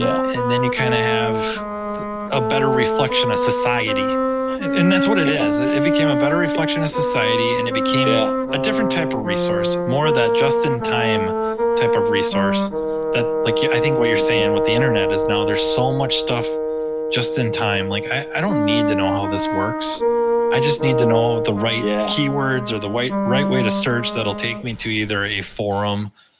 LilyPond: \new Staff \with { instrumentName = "bassoon" } { \time 4/4 \tempo 4 = 78 c'8 b8 a4 gis4 a4 | b4 c'4 cis'4 d'4~ | d'4 b4 c'4 c4 | f4 ais4 a4 ais4 |
g8 dis2.~ dis8~ | dis1 | d'4 dis'4 ais4 dis4 | gis2 g4 gis4 | }